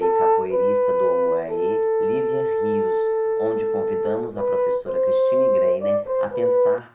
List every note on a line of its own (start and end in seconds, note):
0.00 0.49 A4
0.50 1.46 B4
1.48 4.35 A4
4.35 4.84 B4
4.86 5.80 C5
5.80 6.04 D5
6.06 6.30 C5
6.31 6.78 B4